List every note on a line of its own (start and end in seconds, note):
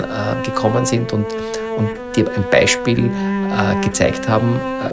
0.00 0.97 C4
0.97 1.96 A3
1.96 2.94 B3
2.96 3.92 G3
3.92 4.90 C4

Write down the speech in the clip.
äh, gekommen sind und, und dir ein Beispiel äh, gezeigt haben, äh,